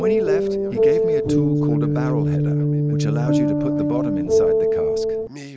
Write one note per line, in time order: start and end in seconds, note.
0.00 0.24 A3
0.24 0.74 G3
0.75 1.25 A3
1.25 3.25 D3
3.25 4.25 D4
4.27 5.27 A3